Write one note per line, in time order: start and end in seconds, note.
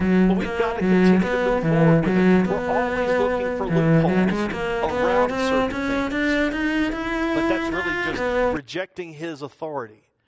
0.00 0.40 F#3
0.44 0.80 A#3
0.80 1.21 F#3
1.22 1.62 B3
1.62 2.03 E3
2.05 2.45 F#3
2.45 3.67 B3
3.69 4.07 E3
4.07 4.28 F#3
4.29 4.50 G#3
4.51 4.89 A#3
4.89 5.29 B3
5.29 5.70 C4
5.71 6.11 C#4
6.11 6.51 D4
6.52 6.92 D#4
6.92 7.72 E4
7.72 8.13 F4
8.16 8.57 B3